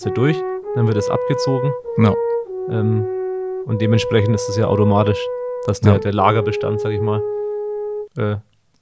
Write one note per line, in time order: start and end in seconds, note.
0.01 0.62 F#4
0.63 0.90 G#4
0.90 1.82 B4
1.84 2.45 A#4
2.45 3.67 F#4
3.69 5.82 B4
5.82 6.12 A4
6.12 8.08 G#4